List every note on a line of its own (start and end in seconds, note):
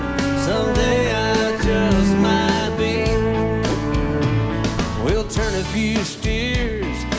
0.00 0.52 C#4
0.52 1.05 B3
1.06 1.58 A3
1.60 2.64 G3
2.64 3.69 A3
3.69 4.75 D3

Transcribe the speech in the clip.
Someday I just might be. We'll turn a few steers